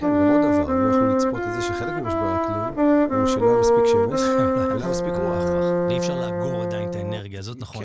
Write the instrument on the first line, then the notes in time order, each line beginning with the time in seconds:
bassoon
0.00 D4
0.66 C4
1.33 F4
2.03 E4
2.76 D4
3.08 C4
3.39 A#3
4.10 C4
4.82 F3